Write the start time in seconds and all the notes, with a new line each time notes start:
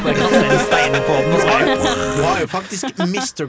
0.00 G#3 G#4 C5 D#5
0.63 A#3
1.22 C4